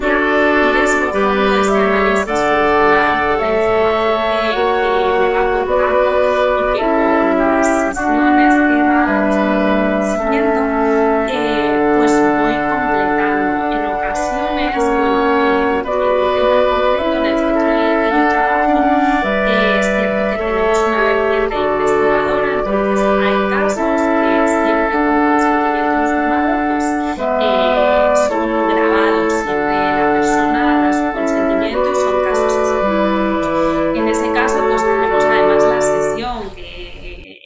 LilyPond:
<<
  \new Staff \with { instrumentName = "flute" } { \time 4/4 \tempo 4 = 53 d''4. e''8 fis''4 e''4 | fis''4 d''4 e''4 fis''4 | e''2 fis''2~ | fis''2 d''4 e''4 |
fis''4 e''2 d''4~ | d''4 e''4 fis''2 | e''8 d''8 cis''4 fis''4. e''8 | d''2 cis''4 d''4 | }
  \new Staff \with { instrumentName = "oboe" } { \time 4/4 a'4 b'8 cis''8 d''4 cis''4~ | cis''4 b'4 a'8 g'8 fis'4 | b'4 a'2.~ | a'8 b'8 cis''4 b'4. a'8~ |
a'8 d''4. cis''4 a'4 | b'4 a'2. | b'4 a'2. | b'2~ b'8 a'4. | }
  \new Staff \with { instrumentName = "clarinet" } { \time 4/4 fis'4 g'4 a'2 | fis'2 e'4 d'4~ | d'4 cis'4 d'2~ | d'4 cis'4 fis'4 e'4 |
d'8 cis'8 b'4 a'8 g'8 fis'4 | g'4 e'4 d'2 | b4 e'4 d'4. e'8 | fis'4 e'4. fis'16 g'16 fis'4 | }
  \new Staff \with { instrumentName = "bassoon" } { \time 4/4 d'4 g4 d4 a4 | ais4 b4 cis'4 d'4 | g4 a4 d2 | d'4 ais4 b4 cis'4 |
d'4 g4 a4 d4 | g4 cis'4 d'2 | gis4 a4 d4 d'8 cis'8 | b8 a8 g8 e8 a4 d4 | }
>>